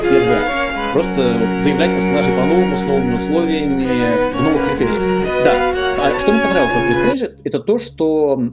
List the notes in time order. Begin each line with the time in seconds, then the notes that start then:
0.00 C#4 F4 G#4 F5
0.26 B3 D#4
0.46 A#3 C#4 C#5
0.74 G#3 B4
0.94 F#3 A#4 F#5
3.83 B3 D#4 B4
4.31 A#3 C#4 C#5
4.54 B4
4.76 G#3 F#4 A#4
4.97 F#3
5.23 B3 B4 D#5
5.52 F5
5.73 A#3 C#5 F#5
5.97 B3 G#5
6.12 A5
6.19 C#4 G#5
6.68 C#3 F4
6.92 B4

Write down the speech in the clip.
первый акт. Просто вот, заявлять персонажей по-новому, с новыми условиями, в новых критериях. Да, а что мне понравилось в Докторе Стрэнджа, это то, что